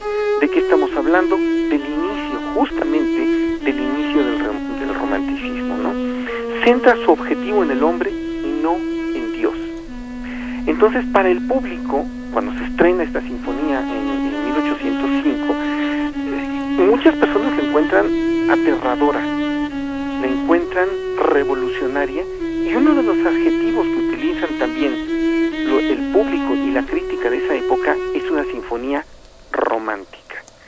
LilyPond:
\new Staff \with { instrumentName = "viola" } { \time 4/4 \tempo 4 = 67 gis'8 fis'8 e'4 d'4 e'4 | d'4 cis'4 b4 ais4 | b4 e'2 b4~ | b2. cis'4 |
d'8 cis'8 d'4 cis'4 d'4 | e'4 d'4 cis'4 fis'4~ | fis'4 e'2 dis'4 | e'8 dis'8 cis'4 fis'2 | }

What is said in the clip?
¿De qué estamos hablando? Del inicio, justamente del inicio del, del romanticismo, ¿no? Centra su objetivo en el hombre y no en Dios. Entonces, para el público, cuando se estrena esta sinfonía en, en 1805, eh, muchas personas la encuentran aterradora, la encuentran revolucionaria y uno de los adjetivos que utilizan también lo, el público y la crítica de esa época es una sinfonía romántica.